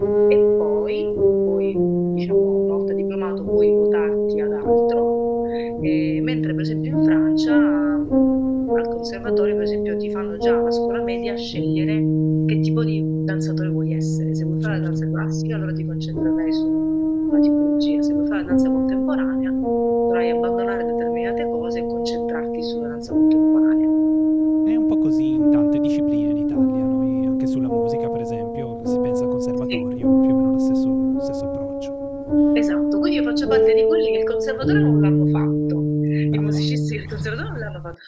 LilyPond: \new Staff \with { instrumentName = "tuba" } { \time 4/4 \tempo 4 = 52 gis4 g8 f8 g4 gis4 | ais4 dis4 dis'8 d'8 c'8 ais8 | gis4 ais4 dis2~ | dis2 dis'4 d'4 |
c'4 ais2. | dis'2 d'4 c'4 | ais4 b4 c'4 cis'4 | d'4 a4 d2 | }